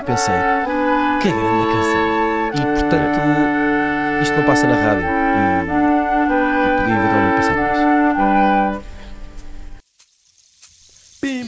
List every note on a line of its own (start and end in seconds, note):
0.00 0.62 C#4
0.00 0.65 C#4
0.00 0.68 A4
0.00 0.65 F#5
0.62 1.24 B3
0.62 1.25 D4
0.62 1.27 B4
0.62 1.27 G#5
1.25 2.54 A3
1.25 2.50 E4
1.25 2.52 C#5
1.25 2.50 A5
2.50 4.40 D3
2.50 5.03 D4
2.50 6.28 A4
2.50 5.00 F#5
4.40 5.03 D4
5.00 5.65 C#4
5.00 5.66 E4
5.00 5.63 G5
5.65 6.27 D4
5.65 6.91 D4
5.65 6.28 F#5
6.27 6.89 B3
6.27 6.89 B4
6.27 7.53 G5
6.89 7.53 C#4
6.89 7.54 E4
6.89 8.14 A4
7.53 8.16 D4
7.53 8.79 D4
7.53 8.13 F#5
8.13 8.79 G3
8.13 8.80 B4
8.13 8.75 G5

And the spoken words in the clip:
pensei que grande canção. E portanto, isto não passa na rádio. E e podia eventualmente passar mais. Pim